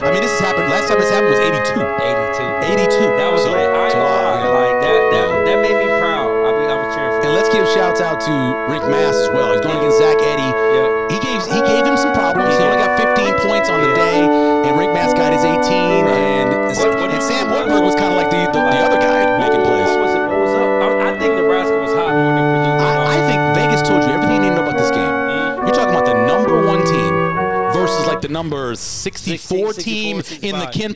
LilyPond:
<<
  \new Staff \with { instrumentName = "trumpet" } { \time 4/4 \tempo 4 = 68 e''4 dis''4 e''2~ | e''4 dis''4 e''4 cis''4~ | cis''2 b'4 cis''4~ | cis''4 fis''4 d''4 e''4 |
fis''2 e''2 | fis''4 g''4 fis''4 e''4~ | e''4 fis''2.~ | fis''4 d''4 cis''2 | }
  \new Staff \with { instrumentName = "horn" } { \time 4/4 cis''4 c''4 cis''4 b'4 | cis''4 b'2 a'4~ | a'2 b'4 a'4~ | a'4 cis''4 b'4. a'8~ |
a'4 b'2 a'4~ | a'4 b'4 fis'4 b'4 | a'2.~ a'8 b'8 | cis''4 b'2 ais'4 | }
  \new Staff \with { instrumentName = "trombone" } { \time 4/4 gis'1 | fis'2 e'2~ | e'1~ | e'4 cis'4 fis'4 e'4 |
d'2. cis'4 | d'1 | cis'4 d'2. | cis'4 fis'4 g'4 fis'8 e'8 | }
  \new Staff \with { instrumentName = "tuba" } { \time 4/4 cis'4 gis4 cis'4 gis4 | ais4 b8 a8 gis4 a4~ | a2 gis4 a4~ | a4 ais4 b4 cis'4 |
d'4 b4 g4 a4 | d'8 cis'8 b4 a4 g4 | a4 d2 d'4 | ais4 b4 e4 fis4 | }
>>